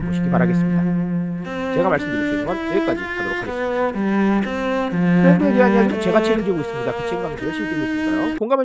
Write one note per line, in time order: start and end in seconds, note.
0.01 1.45 F3
1.45 1.94 C4
1.98 2.47 D4
2.47 2.96 E4
2.96 3.45 F4
3.45 3.93 B3
3.93 4.43 G3
4.44 4.91 C4
4.91 5.40 F3
5.40 5.89 G3
5.91 6.39 A3
6.39 7.37 A#3
7.39 8.37 D#4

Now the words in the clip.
보시기 바라겠습니다. 제가 말씀드릴 수 있는 건 여기까지 하도록 하겠습니다. 트렌드에 대한 이야기는 제가 책임지고 있습니다. 그 책임감에서 열심히 뛰고 있으니까요. 공감해